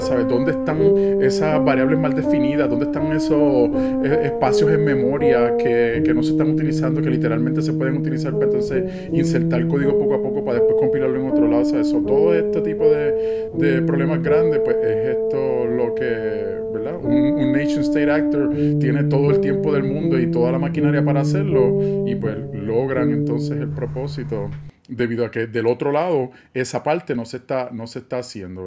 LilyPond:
\new Staff \with { instrumentName = "tuba" } { \time 4/4 \tempo 4 = 81 c'4 g4 c'4 d'4 | dis'8 d'8 c'8 ais8 gis4 ais4 | dis2.~ dis16 gis8 fis16~ | fis16 e4 gis4 a4 d'8.~ |
d'16 gis4 a4 e4 a8.~ | a2. d'4~ | d'4 d4 g4 e4 | d4 g4 cis4 d4 | }